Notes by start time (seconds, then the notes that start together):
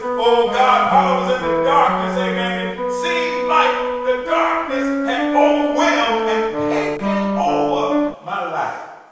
0.00 B3
0.23 A#3
0.45 G#3
0.90 F#3
1.39 E3
1.85 F#3
2.75 B3
4.24 E4
4.67 C#4
5.16 D4
6.06 A3
6.51 D3
7.00 G3
7.44 D3
7.88 D4